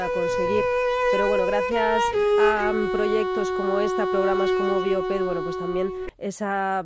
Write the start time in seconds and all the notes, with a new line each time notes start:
0.00 B4
1.70 A#4
2.13 G#4
2.59 F#4